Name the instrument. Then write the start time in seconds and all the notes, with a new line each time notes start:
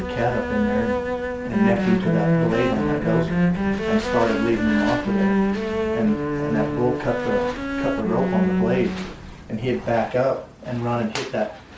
cello
0.00 B3
1.51 G3
1.77 F#3
2.04 E3
2.51 C4
2.76 D3
3.03 E3
3.29 F3
3.56 G3
3.78 A3
4.03 B3
4.27 C#4
4.56 D4
5.04 G3
5.54 A3
6.04 D3
7.04 B3
7.55 C#4
8.03 F#3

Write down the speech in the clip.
cat up in there and, and necked him to that blade on that dozer and started leading him off of there. And and that bull cut the cut the rope on the blade and he'd back up and run and hit that